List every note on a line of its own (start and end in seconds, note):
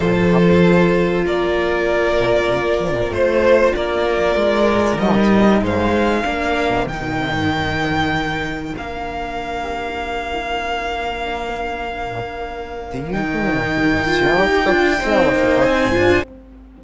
0.00 1.25 F3
0.00 4.99 F4
0.00 1.24 A4
0.00 1.24 C5
1.25 3.10 A#3
1.25 3.13 A#4
1.25 3.12 D5
3.10 3.73 A3
3.10 3.75 C5
3.75 4.35 A#3
3.75 5.62 A#4
3.75 4.99 D5
4.35 4.98 G#3
4.99 5.61 G3
4.99 6.24 D#4
4.99 5.61 D#5
5.61 6.24 G#3
5.61 6.21 C5
5.61 6.87 F5
6.21 6.86 A#3
6.21 6.86 D4
6.21 14.96 A#4
6.86 8.74 D#3
6.86 8.76 D#4
6.86 8.75 G5
8.76 13.13 A#3
8.76 13.13 D4
8.76 13.11 F5
13.11 14.38 D#3
13.11 14.06 D#4
13.11 15.61 G5
14.06 14.36 F4
14.36 14.69 D#4
14.36 14.65 G4
14.65 15.00 D4
14.65 14.96 F4
14.98 15.32 C4
14.98 15.90 D#4
14.98 16.23 C5
15.32 15.63 A#3
15.61 15.94 C4
15.61 16.23 G#5
15.90 16.22 F4
15.97 16.24 D4